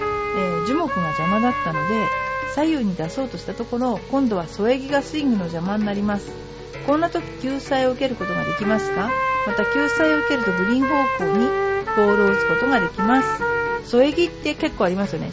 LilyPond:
\new Staff \with { instrumentName = "trumpet" } { \time 4/4 \tempo 4 = 139 gis'2 cis''2 | c''2 ais'2~ | ais'1~ | ais'1~ |
ais'2. d''4 | g'4 c''4 ais'2~ | ais'4 c''4 g'4. a'8 | ais'2 a'4 ais'4 | }